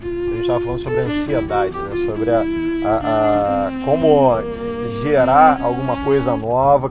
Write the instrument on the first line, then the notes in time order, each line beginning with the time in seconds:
viola
0.03 F4
0.86 A4
1.05 D4
1.29 E4
1.49 F#4
1.73 G4
1.91 F4
2.15 E4
3.00 D4
3.45 C4
4.29 A#3
5.14 C4
5.56 C#4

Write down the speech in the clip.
a gente estava falando sobre ansiedade, né? sobre a, a, a, como gerar alguma coisa nova,